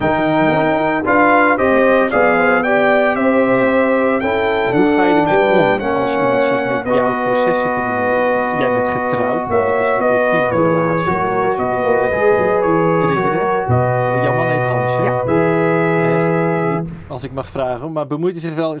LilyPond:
<<
  \new Staff \with { instrumentName = "trumpet" } { \time 4/4 \tempo 4 = 114 g''2 f''4 dis''4 | f''4 g''4 e''2 | g''4 fis''4 g''4 fis''4~ | fis''4 dis''2.~ |
dis''2 e''4 dis''4 | cis''2 dis''2 | cis''2 dis''2~ | dis''4 e''2. | }
  \new Staff \with { instrumentName = "horn" } { \time 4/4 ais'2 b'4 c''4 | d''8 c''8 d''4 c''2 | a'2 b'4 cis''4~ | cis''4 b'2.~ |
b'2 cis''4 b'4~ | b'4 ais'4 b'2~ | b'4 ais'4 b'2~ | b'1 | }
  \new Staff \with { instrumentName = "trombone" } { \time 4/4 dis'2 f'4 g'4 | gis'4 g'2. | e'4 d'2 cis'4~ | cis'4 fis'2.~ |
fis'1 | gis'4 fis'2 gis'4~ | gis'4 fis'2.~ | fis'4 gis'2. | }
  \new Staff \with { instrumentName = "tuba" } { \time 4/4 dis4 dis'4 d'4 c'4 | b2 c'2 | cis'4 d'4 g4 ais4~ | ais4 b2.~ |
b2 ais4 b4 | e4 fis4 b8 ais8 gis8 fis8 | e4 fis4 b,2~ | b,4 e2. | }
>>